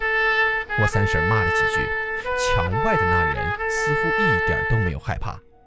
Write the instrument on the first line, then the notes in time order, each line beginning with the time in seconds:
oboe
0.00 A4
0.68 G#4
0.92 A4
2.24 B4
2.71 A4
3.35 G#4
3.57 A4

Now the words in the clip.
我三婶骂了几句，墙外的那人似乎一点都没有害怕，